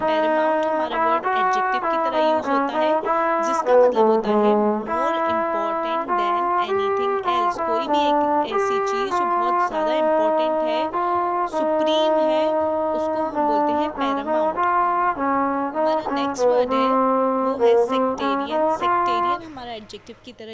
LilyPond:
\new Staff \with { instrumentName = "trombone" } { \time 4/4 \tempo 4 = 99 dis'4. e'8 fis'4 e'8 dis'8 | cis'8 dis'8 e'4 b8 a8 gis4 | e'2 f'4 g'4 | f'8 e'8 d'4 g'4 f'4 |
dis'2 f'4 dis'4~ | dis'2 d'4 cis'8 dis'8 | f'4 cis'4 dis'8 cis'8 b8 c'8~ | c'4 ais8 c'8 cis'8 dis'8 f'4 | }